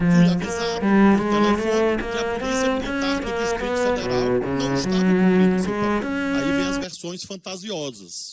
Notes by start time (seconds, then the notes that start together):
0.00 F3
0.44 A#3
0.81 G3
1.18 G#3
1.58 A3
2.00 A#3
2.40 C4
2.85 C#4
3.22 A#3
3.59 B3
4.01 B2
4.43 C#3
4.84 F#3
5.65 G#3
6.02 C#4